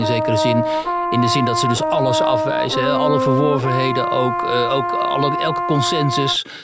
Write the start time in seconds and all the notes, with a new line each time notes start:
0.00 D#4
0.84 F4
1.78 D#4
2.71 C4
3.63 F4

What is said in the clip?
in zekere zin. In de zin dat ze dus alles afwijzen. Hè? Alle verworvenheden ook. Uh, ook alle, elke consensus.